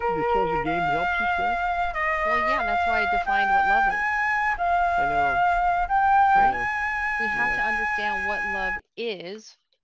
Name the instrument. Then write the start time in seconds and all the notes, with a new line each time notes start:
flute
0.00 A#4
0.65 F5
1.94 D#5
2.58 F5
3.25 G5
3.90 G#5
4.57 F5
5.88 G5
6.51 G#5